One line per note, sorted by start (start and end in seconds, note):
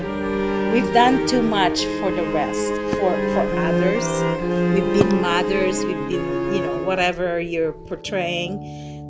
0.00 0.91 G3
0.00 0.90 D4
0.00 1.74 G4
0.00 1.75 A#4
0.90 1.78 D#3
0.90 3.50 D#4
1.75 3.05 G#3
1.75 3.94 G#4
1.75 6.10 C5
3.05 3.49 G3
3.50 3.93 F3
3.50 3.93 F4
3.93 4.39 E3
3.93 4.36 G4
3.93 4.38 A#4
4.39 4.81 F3
4.39 5.26 F4
4.39 7.01 G#4
4.81 5.25 G3
5.25 6.12 G#3
5.25 6.10 D#4
6.10 7.01 C#3
6.10 6.97 F4
6.10 6.98 C#5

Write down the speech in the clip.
We've done too much for the rest, for for others. We've been mothers, we've been, you know, whatever you're portraying.